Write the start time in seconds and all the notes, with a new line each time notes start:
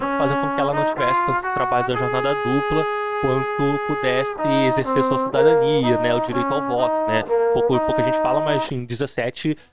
0.00 C#4
0.72 D#4
0.97 F4
1.43 F#4
1.94 G#4
4.38 D#4
4.84 C4
5.34 A#3
5.82 D#4
6.31 C#4
6.77 D#4
7.26 A#3
7.72 D#4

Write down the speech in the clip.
fazendo com que ela não tivesse tanto esse trabalho da jornada dupla quanto pudesse exercer sua cidadania, né, o direito ao voto, né. Pouco, pouca gente fala, mas em 17